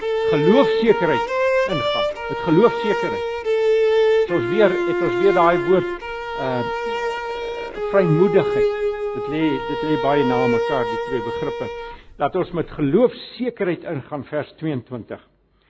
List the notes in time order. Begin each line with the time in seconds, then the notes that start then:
0.00 A4
0.88 A#4
1.27 C5
1.68 D5
2.15 A#4
3.44 A4
4.28 F4
6.00 A#4
7.74 G#4
9.39 A#4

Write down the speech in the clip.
geloofsekerheid ingaan." Met geloofsekerheid. So ons weer het ons weer daai woord uh vrymoedigheid. Dit lê dit lê baie na mekaar die twee begrippe. Laat ons met geloof sekerheid ingaan vers 22.